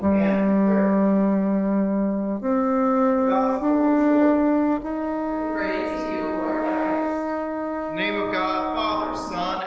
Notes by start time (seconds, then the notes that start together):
0.00 G3
2.40 C4
3.59 D4
4.83 D#4